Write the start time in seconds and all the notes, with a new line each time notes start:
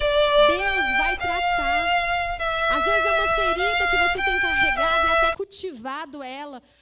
0.00 D5
0.58 G5
1.19 F5
2.38 E5
3.57 F5
4.17 G5
4.76 E5